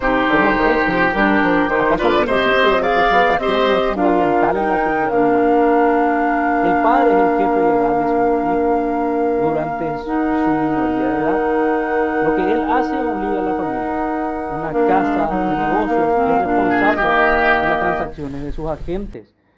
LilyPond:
<<
  \new Staff \with { instrumentName = "flute" } { \time 4/4 \tempo 4 = 106 c''2 ais'4 c''8 d''8 | dis''4 f''4 dis''4 f''4 | g''4 f''2.~ | f''1~ |
f''4.~ f''16 fis''2~ fis''16~ | fis''1~ | fis''2 f''4 fis''4 | f''4.~ f''16 dis''2~ dis''16 | }
  \new Staff \with { instrumentName = "oboe" } { \time 4/4 g'2.~ g'8 b'8 | c''4 d''4 c''4 ais'4~ | ais'1~ | ais'1~ |
ais'1~ | ais'1~ | ais'1~ | ais'4. gis'8 g'2 | }
  \new Staff \with { instrumentName = "clarinet" } { \time 4/4 dis'2 d'4 dis'8 f'8 | g'4 gis'4 g'4 f'4 | dis'4 d'2.~ | d'1~ |
d'4.~ d'16 dis'2~ dis'16~ | dis'1~ | dis'2 d'4 dis'4~ | dis'8 c'8 d'4 ais2 | }
  \new Staff \with { instrumentName = "bassoon" } { \time 4/4 c8 d8 dis8 f8 g8 f8 dis8 d8 | c8 c'4 b8 c'4 d'4 | dis'4 ais2.~ | ais1~ |
ais4.~ ais16 dis'2 dis16~ | dis1 | dis'2 ais8 gis8 fis8 gis8 | ais4 ais,4 dis2 | }
>>